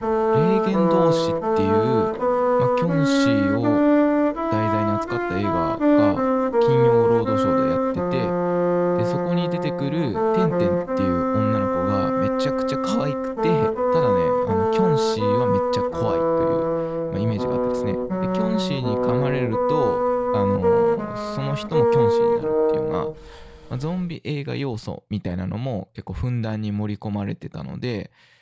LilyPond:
\new Staff \with { instrumentName = "bassoon" } { \time 4/4 \tempo 4 = 83 a4 e4 a4 b4 | cis'4 d'4 e'4 f'8 e'8 | d'8 c'8 ais4 c'4 f4~ | f2 a8 f8 c'4~ |
c'2~ c'8 a8 b4 | a4 b4 e2 | b,4 fis4 b,4 b4~ | b8 ais8 gis4 ais4 dis4 | }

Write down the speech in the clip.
霊言同士っていう、まあ、キョンシーを題材に扱った映画が金曜ロードショーでやってて、で、そこに出てくるテンテンっていう女の子がめちゃくちゃ可愛くて、ただね、あの、キョンシーはめっちゃ怖いという、まあ、イメージがあってですね。で、キョンシーに噛まれると、あのーその人もキョンシーになるっていうような、まあ、ゾンビ映画要素みたいなのも結構ふんだんに盛り込まれてたので、